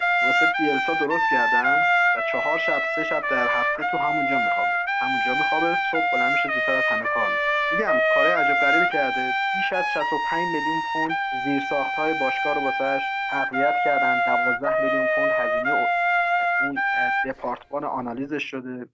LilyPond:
\new Staff \with { instrumentName = "trumpet" } { \time 4/4 \tempo 4 = 111 f''4 g''4 a''4 f''4 | e''2 d''4 f''4~ | f''4 g''2 f''4 | dis''4 d''4. dis''4 f''8~ |
f''8 g''4. gis''8 ais''4.~ | ais''8 g''2.~ g''8~ | g''4 f''2 dis''4~ | dis''4 f''2 g''4 | }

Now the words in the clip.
واسه بیلسا درست کردن و چهار شب سه شب در هفته تو همونجا میخوابه. همونجا میخوابه صبح بلند میشه زودتر از همه کار می‌کنه. میگم کار عجب غریبی کرده. بیش از 65 میلیون پوند زیر های باشگاه رو واسهش تقویت کردن. 12 میلیون پوند هزینه اون دپارتمان آنالیزش شده.